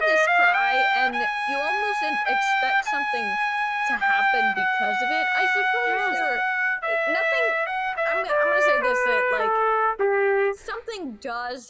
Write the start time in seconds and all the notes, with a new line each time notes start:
0.00 D#5
0.26 F5
0.53 G5
1.12 G#5
2.25 G5
2.85 G#5
4.00 G5
4.55 F#5
6.81 E5
7.66 F#5
7.96 E5
8.28 D5
8.81 B4
9.39 A4
9.99 G4